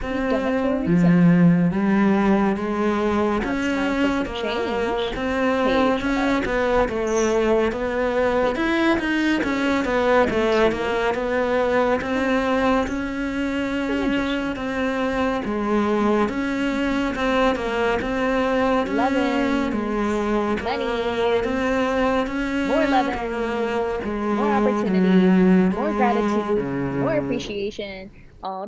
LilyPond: \new Staff \with { instrumentName = "cello" } { \time 4/4 \tempo 4 = 70 c'4 f4 g4 gis4 | cis'4 ais4 c'4 cis'8 b8 | a4 b4 e'8 dis'8 cis'8 b8 | a8 ais8 b4 c'4 cis'4~ |
cis'4 c'4 gis4 cis'4 | c'8 ais8 c'4 cis'4 gis4 | ais4 c'4 cis'4 ais4 | gis4 fis4 gis4 cis4 | }